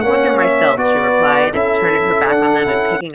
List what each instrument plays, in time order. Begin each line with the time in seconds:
0.00 tuba A#3, trombone C#4, horn C#5, trumpet F#5
0.40 trumpet E5
0.76 tuba B3, trombone F#4, horn B4, trumpet D5
1.51 tuba C#4, trombone E4, horn A4, trumpet E5
2.25 trombone D4, tuba D4, trumpet F#5
2.63 tuba C#4, trombone E4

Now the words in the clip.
wonder myself, she replied, turning her back on them and picking